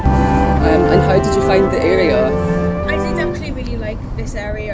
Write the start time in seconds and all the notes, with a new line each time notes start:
0.00 G3 D4 B4 G5
0.57 A3 C4 A4 F5
0.88 B3
1.11 C4 G4 E5
1.44 B3
1.70 A3 A4
1.98 G3
2.26 F3 D5
2.82 G3 B3 G4
3.11 F4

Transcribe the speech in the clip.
Um, and how did you find the area? I did actually really like this area.